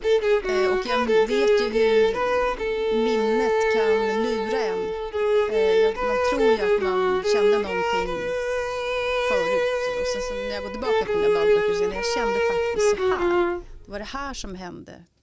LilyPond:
\new Staff \with { instrumentName = "violin" } { \time 4/4 \tempo 4 = 141 a'8 gis'8 fis'4 b'8 a'8 gis'4 | a'4 b'4 a'2~ | a'1 | gis'4 a'4 b'4 a'8 gis'8 |
fis'4 gis'4 ais'4 b'4~ | b'1~ | b'4. a'8 gis'2 | ais'2 gis'8 fis'8 f'4 | }